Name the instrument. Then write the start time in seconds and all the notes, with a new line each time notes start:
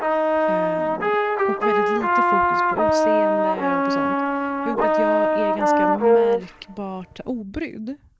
trombone
0.00 D#4
1.00 G#4
1.37 G4
1.61 G#4
2.01 F4
2.77 D#4
3.57 C#4
4.79 D#4
5.59 D4
5.99 A#3